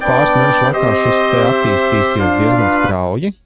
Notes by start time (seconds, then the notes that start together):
0.00 B3 D4 D5 G5
0.71 C4 G4 C5 D#5
1.44 E5
2.17 D4 F4 F5
2.57 B4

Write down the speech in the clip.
pāris mēnešu laikā šis te attīstīsies diezgan strauji.